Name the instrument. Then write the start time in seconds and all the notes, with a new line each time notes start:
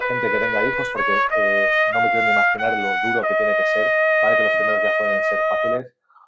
trumpet
0.00 B4
0.96 C#5
1.30 D#5
1.92 F5
2.58 F#5
3.22 D#5